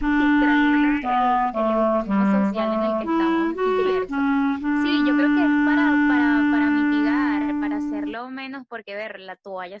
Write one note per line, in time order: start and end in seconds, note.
0.01 1.02 D4
1.02 1.52 B3
1.52 2.03 A3
2.05 2.53 G3
2.53 3.04 A3
3.04 3.54 E4
3.54 4.05 F#4
4.08 4.59 C#4
4.60 8.14 D4